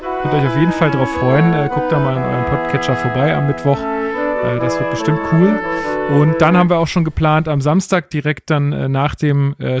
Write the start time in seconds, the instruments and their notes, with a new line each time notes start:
0.00 bassoon E4, clarinet F#4, oboe B4, flute F#5
0.22 bassoon D#4
0.43 bassoon E4, clarinet E4, flute G#5
0.65 bassoon D#4
0.87 bassoon C#4, oboe C#5
1.11 bassoon B3
1.25 bassoon A3, flute F#5
1.68 bassoon B3, clarinet D#4, oboe B4
1.91 flute E5
2.11 bassoon E3, clarinet B3, oboe G#4
3.70 bassoon A3, clarinet C#4, oboe A4
4.11 bassoon B3, clarinet D4, flute D5
4.35 clarinet F#4
4.56 bassoon E3, clarinet E4, oboe G#4
4.97 bassoon A3, oboe A4, flute C#5
5.17 bassoon G#3
5.39 bassoon F#3, clarinet D4, flute D5
5.60 bassoon E3, clarinet E4, flute C#5
5.81 bassoon D3, clarinet F#4, flute B4
6.23 bassoon E3, clarinet E4
6.44 clarinet D4, oboe G#4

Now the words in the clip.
könnt ihr euch auf jeden Fall drauf freuen. Äh, guckt da mal in eurem Podcatcher vorbei am Mittwoch. Äh, das wird bestimmt cool. Und dann haben wir auch schon geplant, am Samstag direkt dann äh, nach dem äh,